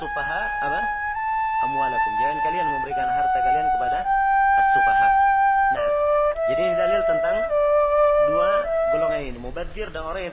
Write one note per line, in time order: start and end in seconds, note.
0.00 1.13 G#5
1.13 2.86 A5
2.88 4.03 F#5
4.03 5.76 G5
5.76 6.33 D5
6.34 7.49 E5
7.49 8.64 D5
8.64 9.21 E5